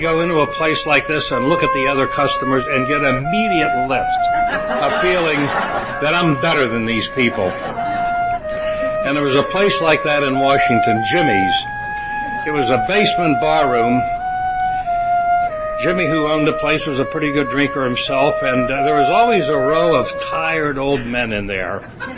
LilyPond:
\new Staff \with { instrumentName = "flute" } { \time 4/4 \tempo 4 = 93 cis''2 c''4 cis''4 | dis''4 f''4 fis''8 f''8 dis''4 | cis''1 | f''4 dis''4 cis''2 |
f''4 g''4 gis''4. fis''8 | f''2 fis''4 f''4 | dis''2 cis''2 | dis''4 f''4 dis''4 cis''4 | }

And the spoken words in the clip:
go into a place like this and look at the other customers and get an immediate lift, a feeling that I'm better than these people. And there was a place like that in Washington, Jimmy's. It was a basement bar room Jimmy, who owned the place, was a pretty good drinker himself, and uh, there was always a row of tired old men in there,